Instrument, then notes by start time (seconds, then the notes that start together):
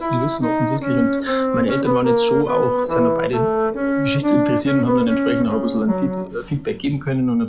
bassoon
0.00 E4
0.41 D#4
0.80 C#4
1.25 C4
1.66 C#4
1.84 B3
2.03 A#3
2.46 B3
2.88 E3
3.31 A3
3.73 C#4
4.21 D4
4.65 C#4
4.85 B3
5.05 C#4
5.45 C#3
5.86 F#3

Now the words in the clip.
viel wissen, offensichtlich. Und meine Eltern waren jetzt schon auch, sind noch beide äh, geschichtsinteressiert und haben dann entsprechend auch ein bisschen ein äh, Feedback geben können und ein